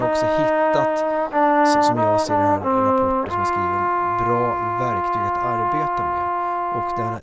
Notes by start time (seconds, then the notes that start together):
0.00 D#4
1.31 D4
1.96 D#4
2.27 D4
2.62 C4
3.28 F4